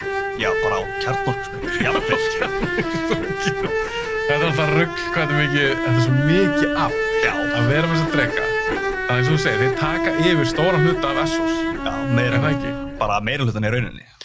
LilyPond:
\new Staff \with { instrumentName = "cello" } { \time 4/4 \tempo 4 = 148 g'4 a'4 g'2 | f'8 g'8 a'4 g'8 f'8 e'4 | g'4 a'8 ais'8 a'4 g'4 | f'2 e'4 d'4~ |
d'4 a'4 d'4 e'4 | d'8 a'4 g'8 fis'4 g'4 | e'2 fis'4 e'4~ | e'4 cis'2. | }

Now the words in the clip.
já, bara á kjarnorkuspreng jafnvel, þetta er alltaf rugg hvað þetta er mikið, þetta er svo mikið afl já, að vera með þess að drega þannig eins og þú segir, þeir taka yfir stóran hluta af Essos, já, meira það ekki? bara meira hlutan í rauninni.